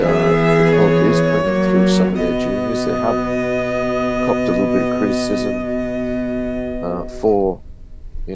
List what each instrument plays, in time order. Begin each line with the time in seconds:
0.00 cello E3, viola B3, violin G#4 E5
0.72 violin C#5
1.42 cello F#3, viola A#3, violin F#4
2.14 cello B2, viola B3, violin D#5